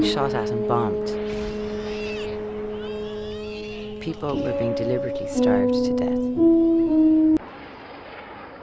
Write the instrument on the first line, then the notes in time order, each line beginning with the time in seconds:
tuba
0.00 G#3
4.32 C#4
5.34 B3
6.37 E4
6.86 D#4